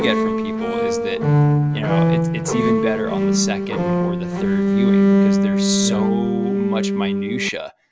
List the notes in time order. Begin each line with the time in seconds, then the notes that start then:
0.00 A3
0.59 A#3
1.22 D3
1.86 E3
2.50 A3
3.09 G3
3.76 F3
4.36 G3